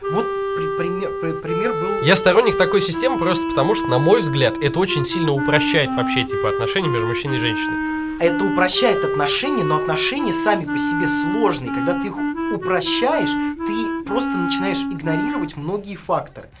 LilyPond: \new Staff \with { instrumentName = "clarinet" } { \time 4/4 \tempo 4 = 124 g'2. a'4~ | a'4 g'4 e'2~ | e'2 f'8 e'8 d'4 | c'4 g'4 f'4 dis'4~ |
dis'4 d'4 g'4. fis'8~ | fis'4 e'4 d'2 | cis'4 d'8 e'8 fis'8 e'8 d'4 | e'4 cis'2 d'4 | }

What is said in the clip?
Вот при- пример, при- пример был... Я сторонник такой системы просто потому, что, на мой взгляд, это очень сильно упрощает вообще, типа, отношения между мужчиной и женщиной. Это упрощает отношения, но отношения сами по себе сложные. Когда ты их упрощаешь, ты просто начинаешь игнорировать многие факторы.